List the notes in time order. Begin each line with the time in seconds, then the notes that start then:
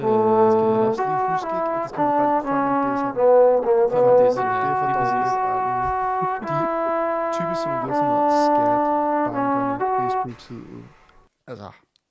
0.00 A3
0.97 F#4
1.42 E4
1.97 D4
2.43 C#4
3.14 B3
3.64 A#3
3.88 B3
4.36 F#4
6.42 E4
7.88 D4
9.32 C#4
9.79 F#4